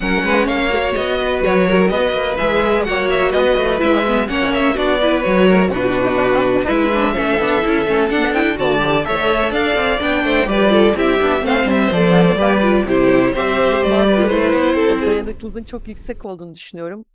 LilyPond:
<<
  \new Staff \with { instrumentName = "violin" } { \time 4/4 \tempo 4 = 126 fis''4 f''4 dis''4 cis''4 | dis''4 e''4 fis''8 e''8 dis''4 | e''4 fis''8 e''8 d''4 cis''4 | b'2 e''2~ |
e''4 fis''8 g''8 a''4 e''4 | f''4 g''4 d''4 e''4 | f''8 e''8 d''2 c''4 | e''4 d''4 c''2 | }
  \new Staff \with { instrumentName = "violin" } { \time 4/4 ais'8 b'8 cis''4. b'4 ais'8 | b'2 cis''4 b'4~ | b'4 cis''4 fis'8 b'4 ais'8 | fis'2 b'4 a'4~ |
a'2 d''4 cis''4 | d''4. c''8 b'8 a'8 g'4 | c''2 b'4 g'4 | c''4. b'4. a'8 gis'8 | }
  \new Staff \with { instrumentName = "viola" } { \time 4/4 cis'4. fis'2~ fis'8~ | fis'4 gis'4 fis'2 | e'8 b8 cis'4 d'8 e'8 fis'4 | d'2 e'8 d'8 cis'8 d'8 |
e'8 cis'8 d'8 e'8 fis'8 g'8 a'4~ | a'4 d'4 g'8 f'8 e'8 d'8 | c'4 a'4 g'8 f'8 e'4 | g'4.~ g'16 f'16 e'2 | }
  \new Staff \with { instrumentName = "cello" } { \time 4/4 fis8 gis8 ais4 b4 fis4 | b8 ais8 gis4 ais4 b8 a8 | gis4 ais4 b4 fis4 | b,2 gis4 a8 b8 |
cis'8 a8 d'4 d4 a4 | d'8 c'8 b8 a8 g4 c'8 b8 | a8 g8 f4 g4 c4 | c'4 g4 a8 b8 c'4 | }
>>